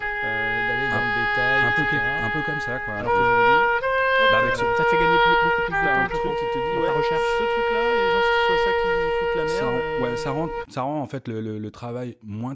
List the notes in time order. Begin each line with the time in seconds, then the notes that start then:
0.00 G#4
3.06 A#4
3.81 C5
4.57 A#4
5.71 G4
6.09 A#4